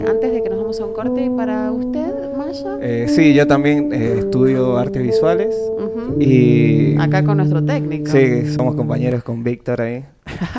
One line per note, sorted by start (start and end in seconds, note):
0.00 1.02 A3
1.02 2.03 B3
2.03 3.02 C#4
3.02 4.04 D4
4.04 5.06 G3
5.06 6.07 A3
6.08 9.12 D3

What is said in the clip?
antes de que nos vamos a un corte, para usted, Maya, Eh, sí, yo también eh, estudio artes visuales y... acá con nuestro técnico. Sí, somos compañeros con Víctor ahí.